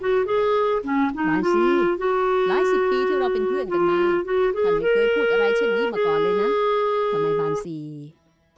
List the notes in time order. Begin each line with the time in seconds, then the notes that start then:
0.00 F#4
0.25 G#4
0.82 C#4
1.14 D#4
1.41 F4
1.97 F#4
3.67 F4
4.24 F#4
4.53 G#4
4.81 A#4
5.93 G#4